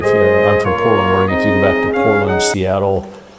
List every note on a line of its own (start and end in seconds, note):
0.00 0.66 G#3
0.00 0.64 G#4
0.00 0.64 C5
0.00 0.64 D#5
0.64 1.30 A#3
0.64 1.28 F4
0.64 1.29 A#4
0.64 1.27 C#5
1.27 1.94 C4
1.27 1.93 D#4
1.27 2.54 G#4
1.27 1.92 D#5
1.92 2.25 C#4
1.92 2.54 C#4
1.92 2.25 F5
2.27 2.54 D#4
2.27 2.54 F#5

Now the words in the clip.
If you, I'm from Portland, Oregon, if you go back to Portland and Seattle,